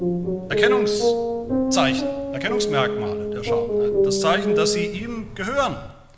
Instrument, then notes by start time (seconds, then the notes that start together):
tuba
0.00 F3
0.25 F#3
0.51 G#3
0.99 A#3
1.49 C4
1.98 C#4
2.46 G#3
3.46 A#3
3.68 G#3
3.93 G3
4.42 G#3